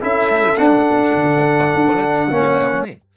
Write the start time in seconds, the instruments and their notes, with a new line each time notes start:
0.00 tuba C#4, trombone E4, horn A4, trumpet E5
0.56 trombone D4, tuba D4, trumpet F#5
1.15 tuba D3
1.74 tuba D4
2.30 tuba A#3, trombone C#4, horn C#5